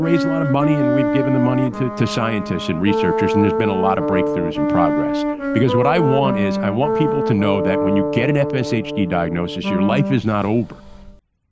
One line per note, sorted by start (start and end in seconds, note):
0.00 0.57 C#4
0.57 1.70 D4
1.71 2.85 G#3
2.85 3.96 A3
3.96 4.53 D3
4.53 5.37 D4
5.37 5.65 C#4
5.65 5.93 B3
5.93 6.21 A3
6.21 6.78 G3
6.81 7.36 A3
7.36 9.62 D3
9.62 10.18 G3